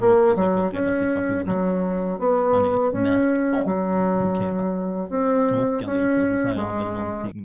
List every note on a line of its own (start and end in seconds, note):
0.00 0.35 A#3
0.35 0.72 F#3
0.72 1.45 C#4
1.46 2.18 F#3
2.18 2.91 B3
2.92 3.65 C#4
3.65 5.09 F#3
5.09 5.82 C4
5.86 6.55 C#4
6.55 7.28 G#3